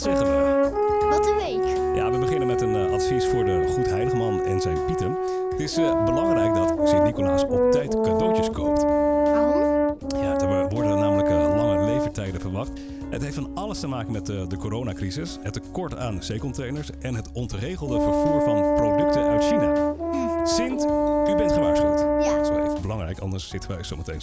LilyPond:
\new Staff \with { instrumentName = "horn" } { \time 4/4 \tempo 4 = 84 cis'4 gis'4 fis'2~ | fis'1 | e'4. d'8 cis'8 b8 a4 | d'2 cis'4 d'4~ |
d'4 cis'2.~ | cis'1~ | cis'4 d'2. | e'4 d'2. | }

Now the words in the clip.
zeggen we... Wat een week. Ja, we beginnen met een eh, advies voor de Goed Heiligman en zijn pieten. Het is eh, belangrijk dat Sint-Nicolaas op tijd cadeautjes koopt. Waarom? Ja, er worden namelijk eh, lange levertijden verwacht. Het heeft van alles te maken met eh, de coronacrisis, het tekort aan zeecontainers en het ontregelde vervoer van producten uit China. Sint, u bent gewaarschuwd. Ja. Dat is wel even belangrijk, anders zitten wij zometeen